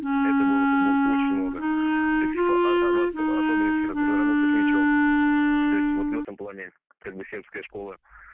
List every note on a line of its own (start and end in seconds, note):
0.00 1.56 C#4
1.57 2.33 D#4
2.33 3.11 F4
3.12 3.90 D#4
3.92 6.25 D4